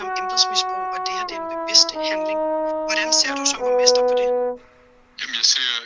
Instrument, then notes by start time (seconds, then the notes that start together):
trombone
0.00 F#4
1.29 E4
1.93 D#4
3.24 C#4
3.58 B3